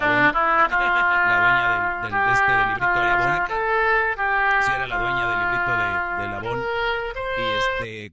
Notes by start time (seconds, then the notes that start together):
0.00 D4
0.33 E4
0.70 F4
2.10 G4
2.79 F4
3.49 A4
4.16 G4
4.90 F4
6.44 A#4
7.15 C5